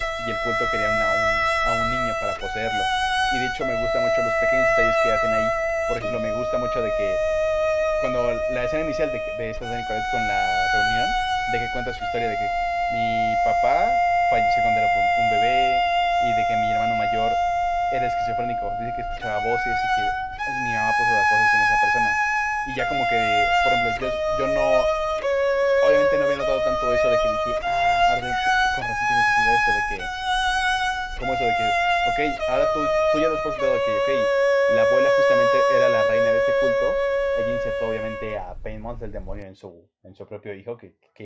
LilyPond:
\new Staff \with { instrumentName = "violin" } { \time 4/4 \tempo 4 = 50 e''2 fis''4 e''4~ | e''4 dis''2. | fis''2 f''2~ | f''1 |
fis''4 gis''2 f''4 | dis''4 cis''4 dis''4 f''8 fis''8 | gis''4 fis''4 f''4 dis''4 | cis''1 | }